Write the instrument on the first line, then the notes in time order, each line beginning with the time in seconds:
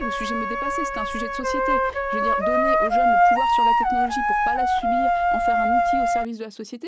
flute
0.00 C#5
1.43 C5
1.94 C#5
2.40 D#5
2.89 F5
3.35 A#5
3.83 F#5
4.09 G#5
4.56 F#5
4.81 F5